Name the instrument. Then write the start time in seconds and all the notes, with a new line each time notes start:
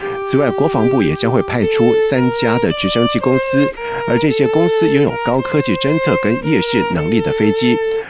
violin
0.00 G4
1.61 A4
2.14 A#4
2.69 D5
3.19 C5
3.75 A#4
4.28 A4
5.07 A#4
5.38 C5
6.42 A#4
6.97 A4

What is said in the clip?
此外，国防部也将会派出三家的直升机公司，而这些公司拥有高科技侦测跟夜视能力的飞机。